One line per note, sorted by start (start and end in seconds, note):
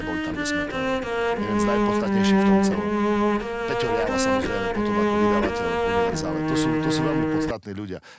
0.00 0.34 D#4
0.34 0.68 D4
0.70 1.02 C4
1.02 1.36 A#3
1.36 2.03 G#3
2.03 2.71 G3
2.74 3.40 G#3
3.40 4.07 A#3
4.07 4.41 C4
4.45 4.74 A#3
4.74 5.43 G#3
5.45 6.12 A#3
6.12 7.48 D#3